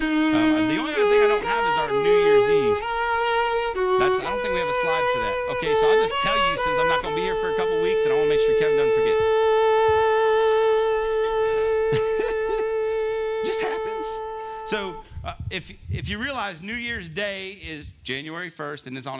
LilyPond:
\new Staff \with { instrumentName = "violin" } { \time 4/4 \tempo 4 = 128 dis'2 gis'4 ais'4 | gis'2 ais'2 | fis'4 b'2. | a'4 cis''4 b'4 a'4~ |
a'1~ | a'1~ | a'1~ | a'1 | }